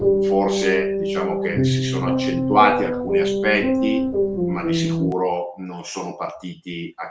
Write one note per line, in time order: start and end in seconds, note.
0.00 1.54 G3
1.55 2.05 C3
2.05 2.56 C4
2.56 3.07 B3
3.08 3.59 G3
3.61 4.12 C4
4.12 4.36 G3
4.36 4.61 F3
4.61 5.12 E3